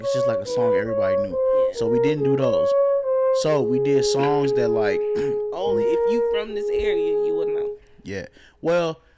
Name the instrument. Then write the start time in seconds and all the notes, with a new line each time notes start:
horn
0.00 C#5
0.45 B4
0.85 C#5
1.30 C5
1.75 A#4
2.17 G#4
2.38 C#5
3.03 C5
3.47 G#4
5.59 A#4
6.47 G#4